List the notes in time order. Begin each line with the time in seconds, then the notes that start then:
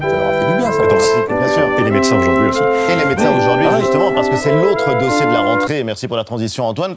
0.00 G3 E4 B4 G5
0.64 A3 A4 C5
1.26 B3 D4 G4 D5
1.89 C4 E5
2.52 A3 A4 F5
3.16 B3 D4 G4 G5
3.77 C4 E5
4.12 D4
4.40 A3 E4 C5
4.75 B4 F5
5.05 D4 F4 A4
5.39 B4